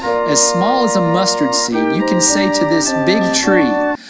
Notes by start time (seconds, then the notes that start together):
0.00 A#3 F4 D5 A#5
1.71 D#4 G4 A#4 G5
1.98 C5 A#5
2.27 D4 D5
2.84 C4 D#5 A5
3.42 D4 F#4 D5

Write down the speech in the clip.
as small as a mustard seed, you can say to this big tree,